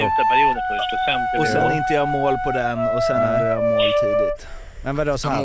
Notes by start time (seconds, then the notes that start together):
0.00 A5
0.54 F#5
2.74 E5
3.56 D5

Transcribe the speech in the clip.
slutet av perioden först och sen... Och sen inte göra mål på den och sen ändå göra mål tidigt. Men vadå så Så här?